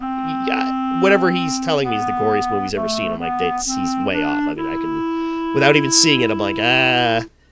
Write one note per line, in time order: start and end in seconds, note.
0.00 1.81 C4
1.81 2.72 B3
2.73 3.18 A3
3.18 3.63 B3
3.65 4.10 C4
4.10 4.55 D4
4.55 7.27 E4